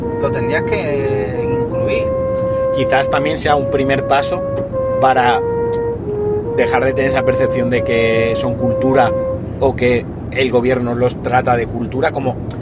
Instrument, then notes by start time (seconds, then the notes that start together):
horn
0.00 A#4
0.85 G#4
1.33 A#4
1.70 C5
3.44 C#5
4.71 C5
5.13 A#4
6.02 G#4
6.44 A#4
6.88 C5
7.73 C#5
8.57 C5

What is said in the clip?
lo tendrías que eh, incluir. Quizás también sea un primer paso para dejar de tener esa percepción de que son cultura o que el gobierno los trata de cultura como